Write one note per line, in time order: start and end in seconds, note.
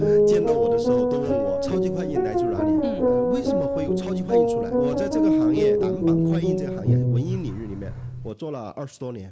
0.00 0.43 G#3
0.44 0.83 A#3
0.83 1.26 B3
1.27 1.70 C#4
1.70 2.13 F#3
2.15 2.34 F#4
2.34 2.55 F4
2.57 2.77 D#4
2.77 2.99 C#4
3.00 3.43 B3
3.45 3.87 C#4
3.87 4.29 F#3
4.29 4.71 A#3
4.71 4.92 B3
4.92 5.11 C#4
5.11 5.54 D#4
5.55 5.77 G#3
5.79 6.00 F#3
6.01 6.42 E3
6.42 6.85 F#3
6.85 7.28 B2